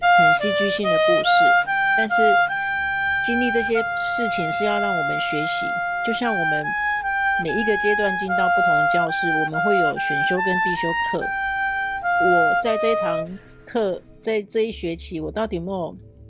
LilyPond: \new Staff \with { instrumentName = "clarinet" } { \time 4/4 \tempo 4 = 145 f''4 d''4 dis''4 f''4 | g''4 f''4 g''2~ | g''4 f''2.~ | f''2. g''4 |
gis''4 g''4 gis''2 | f''2 g''4 f''4 | g''4 a''4 ais''4 g''4~ | g''4 f''4. dis''4. | }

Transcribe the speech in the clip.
很戏剧性的故事，但是。经历这些事情是要让我们学习，就像我们每一个阶段进到不同教室，我们会有选修跟必修课。我在这一堂课，在这一学期，我到底有没有